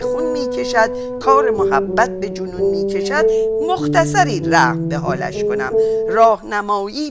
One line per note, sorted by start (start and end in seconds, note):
0.00 1.23 B3
1.23 1.55 A3
1.57 1.86 G3
1.86 2.49 F#3
2.57 3.16 G3
3.16 3.76 A3
3.76 4.40 D3
4.40 5.03 E3
5.05 5.33 F#3
5.33 5.65 G#3
5.70 6.32 A3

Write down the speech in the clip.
خون می کشد کار محبت به جنون می کشد مختصری رحم به حالش کنم راهنمایی